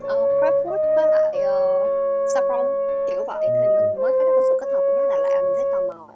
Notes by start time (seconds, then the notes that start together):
0.00 C#5
0.67 D#5
1.33 C#5
3.31 D#5
3.96 C5
4.61 C#5